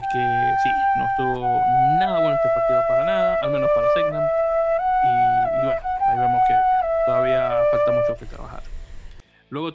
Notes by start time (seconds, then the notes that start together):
0.00 G5
1.39 F#5
2.06 E5
3.42 D5
4.11 E5
4.78 F#5
5.45 E5
5.81 F#5
5.99 G5
6.15 F#5
6.81 E5
7.49 D5